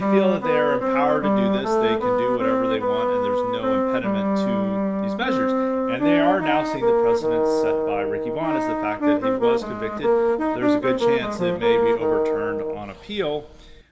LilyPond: \new Staff \with { instrumentName = "bassoon" } { \time 4/4 \tempo 4 = 150 g4 b4 c'4 g4 | a4 b4 c'4 b4~ | b4 c'4 g2~ | g4 c'2 d'4 |
dis'4 ais4 dis2~ | dis4 dis'4. d'8 c'8 ais8 | gis4 ais4 dis'8 d'8 c'8 ais8 | gis8 f8 ais4 dis2 | }